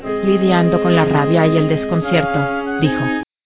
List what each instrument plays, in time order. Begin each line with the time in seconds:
0.00 tuba G#3, viola C4, clarinet G#4 D#5
2.01 viola C#4, tuba C#4, clarinet F5
2.65 clarinet F#5
2.81 tuba C4, viola D#4, clarinet G#5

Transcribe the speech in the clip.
lidiando con la rabia y el desconcierto, dijo.